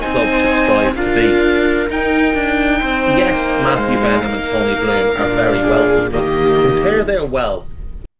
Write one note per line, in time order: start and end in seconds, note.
0.00 0.95 C4
0.00 0.94 D#4
0.00 0.94 C5
0.00 0.94 G#5
0.95 1.89 D4
0.95 1.88 F4
0.95 2.79 A#4
0.95 1.89 F5
1.88 5.16 D#4
1.88 2.34 D#4
1.88 3.75 G5
2.34 2.81 D4
2.79 3.29 C4
2.79 4.19 C5
3.30 3.77 A#3
3.75 4.23 G#3
3.75 6.09 F5
4.22 5.18 A#3
4.22 5.61 A#4
5.16 6.12 A#2
5.16 6.10 D4
5.61 6.08 G#4
6.11 7.05 D#3
6.11 7.05 A#3
6.11 7.06 G4
6.11 7.05 D#5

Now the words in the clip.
club should strive to be. Yes, Matthew Benham and Tony Bloom are very wealthy, but compare their wealth